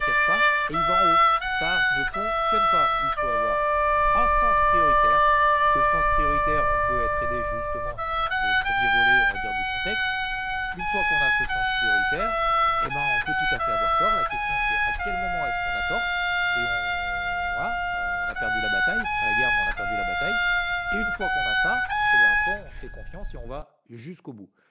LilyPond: \new Staff \with { instrumentName = "oboe" } { \time 4/4 \tempo 4 = 85 d''4 e''4 fis''4 e''4~ | e''8 d''2.~ d''8~ | d''2.~ d''16 e''8 fis''16~ | fis''16 g''4 fis''2 gis''8.~ |
gis''16 fis''4 e''4 gis''8 fis''8 e''8.~ | e''16 gis''4 f''2~ f''8.~ | f''2 fis''4 gis''4 | f''2 fis''4 gis''4 | }